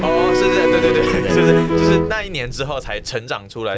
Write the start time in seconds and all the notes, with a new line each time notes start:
0.00 B2 D#4 F#4 B4
1.27 E3 B3 E4 G#4
1.68 E2 G#3 B3 E4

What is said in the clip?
哦哦，是是，对对对， 就是就是那一年之后才成长出来。